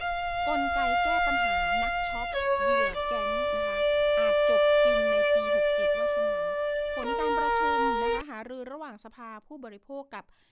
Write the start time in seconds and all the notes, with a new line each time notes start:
0.00 F5
2.33 C#5
2.94 D5
7.03 A#4